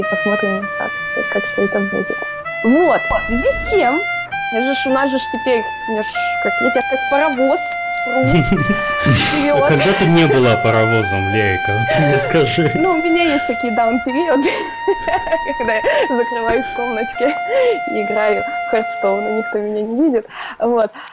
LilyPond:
\new Staff \with { instrumentName = "trumpet" } { \time 4/4 \tempo 4 = 98 dis''4 d''2. | e''2 f''4 g''4 | a''2 f''4 g''4 | f''2 d''4 g''4~ |
g''4 f''4 g''2 | f''2. ais''4~ | ais''2. g''4 | f''1 | }